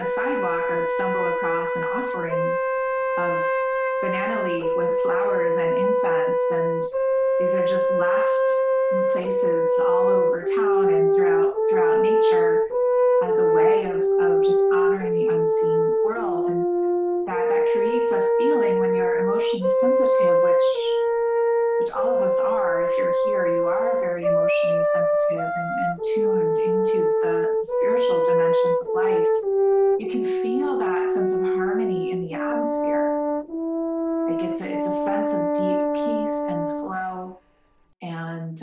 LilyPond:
\new Staff \with { instrumentName = "horn" } { \time 4/4 \tempo 4 = 52 b'2 c''2 | b'2 c''2 | b'4 g'4 a'4 b'8 a'8 | g'4 a'4 f'4 ais'4~ |
ais'4 c''4 ais'4 c''4~ | c''4 d''4 f''8 a'4. | b'4 a'8 g'8 fis'2 | d'4 e'4 d'2 | }